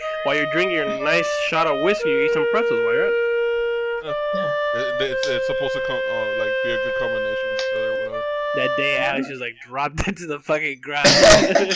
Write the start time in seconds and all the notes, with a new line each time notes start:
0.00 D#5
0.98 D5
1.52 D#5
1.99 A#4
4.05 D5
5.08 C5
8.11 D5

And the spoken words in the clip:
while you're drinking your nice shot of whiskey, you eat some pretzels while you're at it. It, it's it's supposed to come uh, like be a good combination with each other or whatever. That day, Alex just like dropped into the fucking ground.